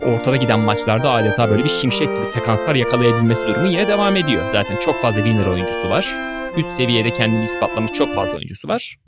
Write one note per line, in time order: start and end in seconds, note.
0.00 0.48 A#2
0.00 0.90 D4
0.00 1.40 A#4
0.00 0.92 F5
0.49 0.95 A#3
0.95 1.39 D#3
0.95 1.17 D#4
0.95 1.39 G5
1.17 1.38 D4
1.38 1.85 F3
1.38 1.85 C4
1.38 1.85 A4
1.38 1.84 F5
1.84 2.31 G3
1.84 2.33 G4
1.84 2.31 A#4
1.84 2.77 D#5
2.31 2.77 A3
2.31 4.19 F4
2.31 2.79 C5
2.78 3.25 A#3
2.78 3.25 A#4
2.78 3.24 D5
3.24 3.72 A3
3.24 3.73 C5
3.24 3.70 F5
3.71 4.18 A#3
3.71 4.18 D5
3.71 4.64 G5
4.18 4.66 C4
4.18 4.65 E4
4.18 5.11 C5
4.64 6.05 F4
4.64 4.87 F4
4.64 5.57 A5
4.87 5.10 E4
5.12 5.35 D4
5.12 6.05 D5
5.35 5.57 C4
5.57 6.03 A#3
5.57 6.51 G5
6.03 6.49 C4
6.03 6.52 E4
6.03 7.92 C5
6.51 7.44 F3
6.51 8.37 F4
6.51 8.37 A5
7.45 7.68 F4
7.68 7.90 E4
7.90 8.37 D4
7.90 8.37 D5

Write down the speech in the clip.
ortada giden maçlarda adeta böyle bir şimşek gibi sekanslar yakalayabilmesi durumu yine devam ediyor. Zaten çok fazla winner oyuncusu var. Üst seviyede kendini ispatlamış çok fazla oyuncusu var.